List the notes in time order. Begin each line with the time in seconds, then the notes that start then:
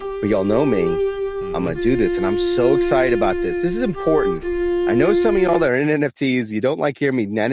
0.00 G4
1.74 F4
3.94 G4
4.42 F4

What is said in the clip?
but y'all know me. Mm-hmm. I'm gonna do this, and I'm so excited about this. This is important. I know some of y'all that are in NFTs, you don't like hear me nan